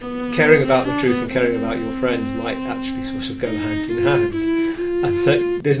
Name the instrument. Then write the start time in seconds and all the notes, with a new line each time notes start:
viola
0.01 B3
0.63 C4
0.84 D4
1.05 B3
1.28 C4
3.45 D#4
3.88 F4
4.31 E4
4.77 F4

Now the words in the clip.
caring about the truth and caring about your friends might actually sort of go hand in hand, and that there's